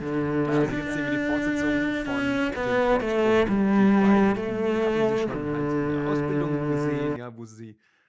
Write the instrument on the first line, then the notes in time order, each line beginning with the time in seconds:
cello
0.00 D3
0.70 D4
2.05 C#4
2.55 B3
3.00 A3
3.48 G3
4.36 A3
5.33 D3